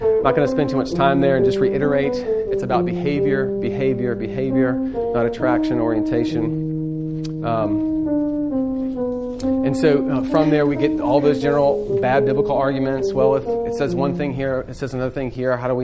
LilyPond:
\new Staff \with { instrumentName = "tuba" } { \time 4/4 \tempo 4 = 134 a8 b8 c'4 f4 g4 | c'8 b8 a8 g8 f4 g4~ | g2 c'4 ais4 | dis'2 dis2~ |
dis4 dis'4 d'4 c'4 | b4 c'2 d'4 | dis'8 d'8 c'8 ais8 gis8 g8 gis4 | cis'4 g8 a8 ais4 f4 | }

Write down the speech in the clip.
not going to spend too much time there and just reiterate it's about behavior, behavior, behavior, not attraction, orientation. Um, and so uh, from there, we get all those general bad biblical arguments. Well, if it says one thing here, it says another thing here, how do we